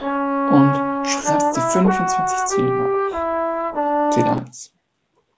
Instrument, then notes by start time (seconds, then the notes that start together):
trombone
0.00 C#4
1.23 D4
1.54 E4
1.87 F#4
2.50 G4
3.12 E4
3.74 D4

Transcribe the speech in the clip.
und schreibst die 25 Ziele mal auf. Ziel 1,